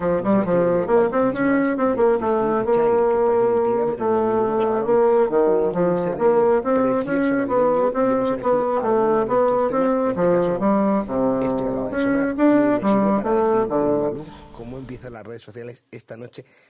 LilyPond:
\new Staff \with { instrumentName = "bassoon" } { \time 4/4 \tempo 4 = 136 f8 g8 f4 ais8 c'8 cis'4 | c'8 ais8 a4 ais2~ | ais4 a2 ais4 | dis4 f4 ais4 c'4 |
cis'4 b4 c'4 b4 | a4 b4 c'4 f4 | g4 c2 cis'4 | d'4 g4 a4 d4 | }